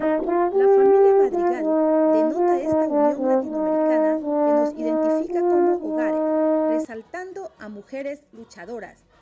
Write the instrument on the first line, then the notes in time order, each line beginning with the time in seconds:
horn
0.00 D#4
0.26 F4
0.51 G4
1.32 F4
1.55 D#4
2.34 F4
2.63 D#4
2.89 D4
3.17 C4
3.42 D#4
4.21 D4
4.73 D#4
5.28 F4
5.79 D#4